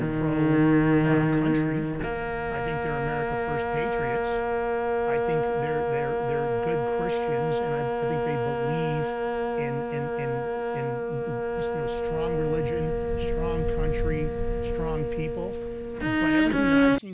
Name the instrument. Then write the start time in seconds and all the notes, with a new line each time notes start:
cello
0.00 D#3
2.03 A#3
16.00 D#4
16.52 C#4